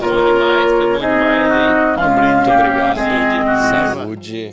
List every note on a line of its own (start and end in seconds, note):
0.00 1.00 A#3
0.00 0.98 F4
0.00 0.99 A#4
0.00 1.00 C#5
0.99 1.98 C4
0.99 1.96 D#4
0.99 1.49 G#4
0.99 1.95 D#5
1.49 1.98 F#4
1.95 2.45 G#3
1.95 2.94 C#4
1.95 2.47 F4
1.95 2.94 F5
2.46 2.95 A#3
2.46 2.95 G4
2.94 3.93 G#3
2.94 3.94 C4
2.94 3.44 G#4
2.94 3.94 D#5
3.46 3.94 F#4